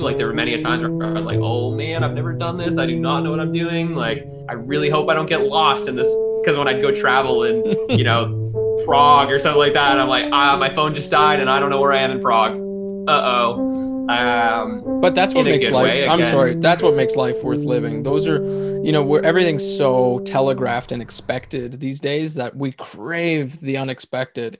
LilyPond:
\new Staff \with { instrumentName = "tuba" } { \time 4/4 \tempo 4 = 93 cis8 dis8 e4 a,4 b,4 | e2~ e16 cis4 fis8.~ | fis16 gis4 a4 gis4 a8.~ | a16 a,4 a8 b8 cis'8 a8 d'8.~ |
d'16 fis4 g2~ g8.~ | g4 c'4 b4 c'4 | g8 f8 e4 a4 d4 | g1 | }